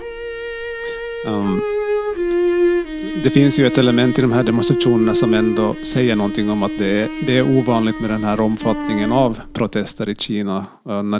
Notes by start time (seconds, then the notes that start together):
0.00 A#4
1.44 G#4
2.15 F4
2.84 D#4
4.28 F4
5.72 D#4
8.58 D4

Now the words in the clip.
Um, det finns ju ett element i de här demonstrationerna som ändå säger någonting om att det är, det är ovanligt med den här omfattningen av protester i Kina eh, när